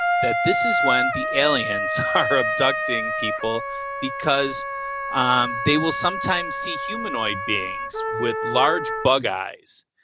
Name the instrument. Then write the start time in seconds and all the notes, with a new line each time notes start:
trumpet
0.00 F5
1.12 D#5
3.39 C#5
7.93 A4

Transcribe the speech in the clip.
that this is when the aliens are abducting people because um, they will sometimes see humanoid beings with large bug eyes